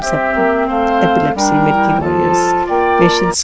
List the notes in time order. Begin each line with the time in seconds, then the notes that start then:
0.00 C4 G4 E5
0.34 A#3
0.67 A3 C5 F5
1.34 G3 D4 A#4 G5
1.69 E4
2.00 F3 F4 A4 A5
2.66 A#3 D5 G5
3.00 A5
3.17 A#5